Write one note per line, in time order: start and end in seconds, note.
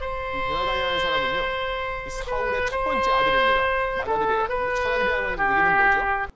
0.00 2.24 C5
2.27 2.71 B4
2.71 4.05 C5
4.05 4.49 A4
4.49 5.37 B4
5.37 6.26 G4